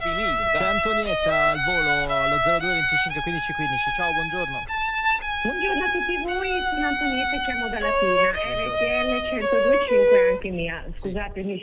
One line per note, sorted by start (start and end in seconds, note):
0.00 1.04 E5
1.06 1.30 D#5
1.30 1.54 E5
1.54 2.06 F#5
2.09 2.60 E5
2.60 3.09 F#5
3.09 4.66 G#5
4.68 5.20 A5
5.21 6.25 G#5
6.28 7.81 F#5
7.81 8.33 C#5
8.34 9.38 D#5
9.40 9.87 C#5
9.87 10.39 B4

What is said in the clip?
finire, dai. C'è Antonietta al volo allo 02 25 15 15. Ciao, buongiorno. Buongiorno a tutti voi, sono Antonietta e chiamo da Latina, Buongiorno. RTL 1025 anche mia, scusatemi